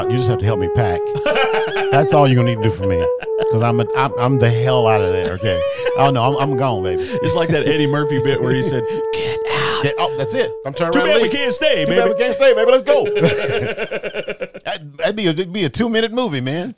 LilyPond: \new Staff \with { instrumentName = "horn" } { \time 4/4 \tempo 4 = 140 fis'4 gis'2 a'4 | g'4. c''8 a'8 b'4 a'8~ | a'8 gis'8 a'8 b'8 gis'8 a'4.~ | a'8 cis''4 b'4 a'8 g'8 fis'8~ |
fis'8 b'4 a'2~ a'8~ | a'1~ | a'4 b'4 a'8 b'8 cis''4~ | cis''4 c''4 gis'2 | }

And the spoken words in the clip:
I- you just have to help me pack. That's all you're gonna need to do for me, because I'm, a, I'm I'm the hell out of there. Okay. Oh no, I'm I'm gone, baby. It's like that Eddie Murphy bit where he said, "Get out." Oh, that's it. I'm turning Too around. bad we can't stay, Too bad we can't stay, baby. Let's go. That- that'd be a that'd be a two minute movie, man.